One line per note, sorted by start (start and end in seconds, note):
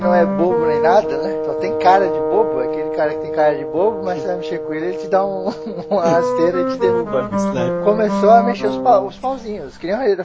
0.00 0.47 G3
0.47 0.99 A#3
0.99 5.99 D#3
5.99 6.50 B3
6.51 6.77 C4
6.78 7.03 A#3
7.03 7.29 G#3
7.30 7.54 G3
7.54 8.06 F3
8.06 8.56 G3
8.56 9.07 C3